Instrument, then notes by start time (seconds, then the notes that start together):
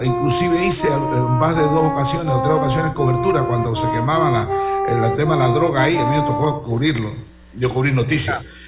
saxophone
0.00 F4
0.75 D#4
1.48 C#4
2.21 C4
2.93 F4
3.71 D#4
4.10 F4
4.44 G4
5.20 F4
5.71 D#4
5.90 D4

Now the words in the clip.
E inclusive hice en más de dos ocasiones o tres ocasiones cobertura cuando se quemaba la, el tema de la droga ahí. A mí me tocó cubrirlo. Yo cubrí noticias.